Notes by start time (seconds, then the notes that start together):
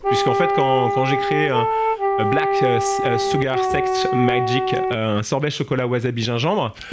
0.02 G4
1.50 A4
1.96 G4
3.48 F#4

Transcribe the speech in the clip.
Puisqu'en fait, quand, quand j'ai créé Black Sugar Sex Magic, un sorbet chocolat wasabi gingembre.